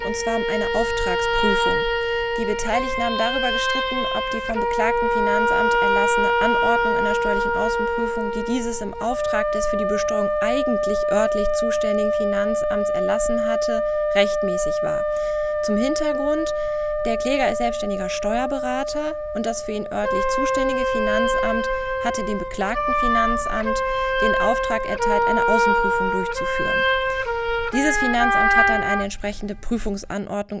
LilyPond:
\new Staff \with { instrumentName = "oboe" } { \time 4/4 \tempo 4 = 66 ais'2. c''4~ | c''4 ais'2.~ | ais'2 d''2~ | d''1~ |
d''1~ | d''2 c''2~ | c''4 d''4 c''4. ais'8~ | ais'4 c''4 ais'8 gis'8 g'4 | }